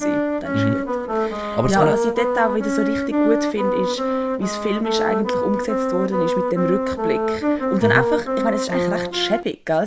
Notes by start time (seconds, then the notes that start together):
0.00 D4
0.43 C#4
0.86 B3
1.07 A3
1.30 G#3
1.74 A#3
2.14 B3
2.58 C#4
3.10 D4
3.56 B3
3.96 C4
4.40 G#3
4.83 A3
5.23 B3
5.67 C4
6.10 B3
6.54 C4
6.96 A3
7.40 D4
7.59 C4
7.80 A#3
8.25 C4
8.67 F3
9.10 F4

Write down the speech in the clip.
sein. Dann ist gut. Aber es Ja, was ich dort auch wieder so richtig gut finde, ist, wie es filmisch eigentlich umgesetzt worden ist mit dem Rückblick. Und dann einfach, ich meine, es ist eigentlich recht schäbig, gell?